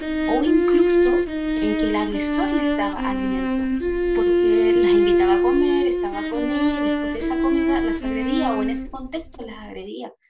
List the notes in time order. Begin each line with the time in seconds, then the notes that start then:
0.00 D#4
0.44 F4
1.26 D#4
2.11 D4
2.96 C4
3.80 F4
6.12 D#4
6.33 D4
7.20 E4
8.01 C4